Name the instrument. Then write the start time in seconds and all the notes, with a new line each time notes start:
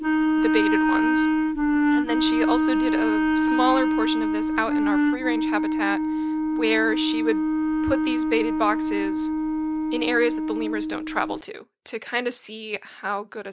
clarinet
0.00 D#4
1.54 D4
2.04 D#4
4.65 D4
5.16 D#4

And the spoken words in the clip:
the baited ones. And then she also did a smaller portion of this out in our free range habitat where she would put these baited boxes in areas that the lemurs don't travel to to kind of see how good a